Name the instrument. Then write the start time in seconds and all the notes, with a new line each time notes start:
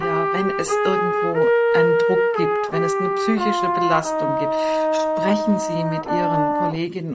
trombone
0.00 G4
0.68 G#4
1.34 A#4
2.34 G#4
2.72 G4
3.37 F4
4.03 D#4
6.07 D4